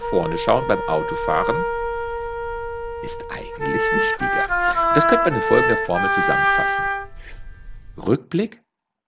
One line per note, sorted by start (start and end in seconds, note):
0.00 3.59 A#4
3.59 4.16 A4
4.19 4.48 G4
4.48 4.73 F4
4.73 5.30 E4
5.30 5.87 A4
5.93 7.09 G4